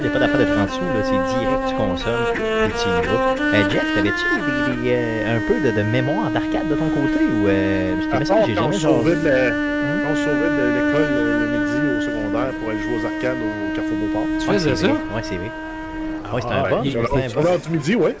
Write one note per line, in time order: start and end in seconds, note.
0.00 0.67 D4
0.67 2.00 C4
2.00 2.34 A#3
2.37 2.70 A3
2.70 3.03 A#3
3.05 3.37 C4
3.37 3.71 D4
3.73 4.05 D#4
4.05 4.39 F4
4.39 4.73 D4
4.74 9.09 D#4
9.09 12.47 D4
12.49 16.20 D#4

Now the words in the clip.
Il n'y a pas d'affaire de 30 sous. là. C'est direct, tu consommes, puis tu y vas. Euh, Jeff, t'avais-tu des, des, des, euh, un peu de, de mémoire d'arcade de ton côté ou euh, je t'ai j'ai quand, on jamais de la- quand on se sauvait de l'école euh, le midi au secondaire pour aller jouer aux arcades au Carrefour Beauport. Tu Ouais, faisais c'est ça? vrai. Ouais, c'est vrai. Ah, ouais, c'était un ouais, bon. oui.